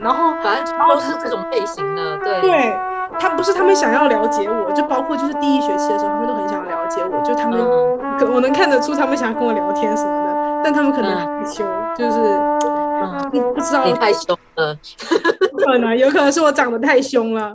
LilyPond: \new Staff \with { instrumentName = "trombone" } { \time 4/4 \tempo 4 = 135 e'1 | g'4 fis'2 e'4 | d'2 e'8 d'8 e'4 | d'2. e'4 |
d'4 b4 cis'4 d'4 | e'4 d'2.~ | d'2 e'4 d'4~ | d'4. cis'8 b8 e'4. | }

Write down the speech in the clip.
然后反正都是这种类型的，对对。他不是他们想要了解我，就包括就是第一学期的时候，他们都很想要了解我，就他们可我能看得出他们想要跟我聊天什么的，但他们可能害羞，就是嗯，不知道你太凶了，可能有可能是我长得太凶了。